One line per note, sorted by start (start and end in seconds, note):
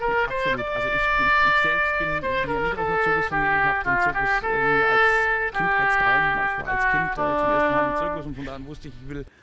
0.00 0.28 A#4
0.29 0.57 C5
0.57 2.22 D5
2.22 2.46 C5
2.46 2.74 A#4
2.76 3.30 A4
3.30 3.84 G4
3.84 4.12 F4
4.13 4.41 G4
4.42 5.52 A4
5.53 6.63 G4
6.65 7.16 F#4
7.16 8.26 D4